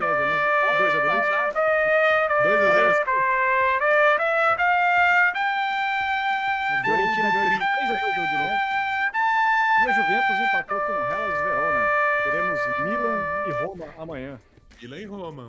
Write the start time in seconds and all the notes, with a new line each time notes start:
0.00 D5
1.54 D#5
2.28 D5
3.06 C5
3.80 D5
4.18 E5
4.57 F5
5.34 G5
6.83 A5
7.60 G5
9.13 A5
9.87 G5
10.68 D5